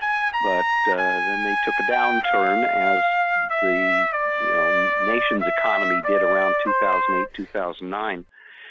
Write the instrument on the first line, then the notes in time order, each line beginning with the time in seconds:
trumpet
0.00 G#5
0.32 A#5
0.97 G#5
1.91 G5
2.23 F5
3.49 E5
4.12 D5
5.40 E5
6.03 D5
6.66 C5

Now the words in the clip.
but uh, then they took a downturn as the you know nation's economy did around 2008 2009